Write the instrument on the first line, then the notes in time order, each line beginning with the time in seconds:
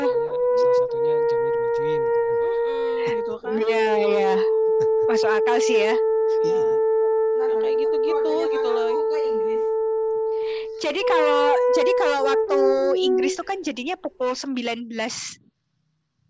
horn
0.00 B4
0.12 A#4
0.29 B4
0.89 A#4
3.43 A4
10.99 B4
12.18 A4
12.48 G4
12.78 F#4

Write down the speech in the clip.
makanya salah satunya jamnya dimajuin gitu kan Mm-mm, gitu kan Iya iya. Masuk akal sih ya. ya Nggak, Yang nanti kayak gitu-gitu gitu loh. ke Inggris. Jadi kalau jadi kalau waktu Inggris tuh kan jadinya pukul 19